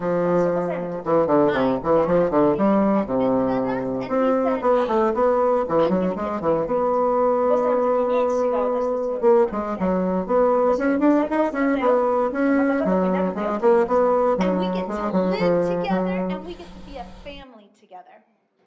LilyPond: \new Staff \with { instrumentName = "bassoon" } { \time 4/4 \tempo 4 = 117 f2 e8 d8 c8 e8 | f8 d8 g4 c2 | c'4 b8 a8 b4 e8 fis8 | gis8 e8 b2.~ |
b2 ais8 gis8 fis4 | b4 cis'8 d'8 dis'8 cis'8 b4 | cis'4 fis4 gis8 ais8 b4 | fis4 gis8 fis8 f4 fis4 | }